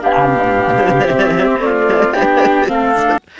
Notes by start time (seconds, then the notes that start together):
0.00 B3 D4 G4 F5
1.05 C4 E5
1.59 A3 F4 D5
2.13 B3 D4 G4 G5
2.66 A3 C4 A4 F5
2.95 D4